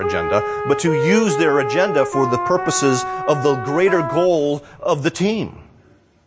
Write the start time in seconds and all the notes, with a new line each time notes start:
0.00 G#4
0.84 A#4
1.26 G#4
2.12 F4
2.55 F#4
3.86 E4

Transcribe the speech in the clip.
agenda, but to use their agenda for the purposes of the greater goal of the team.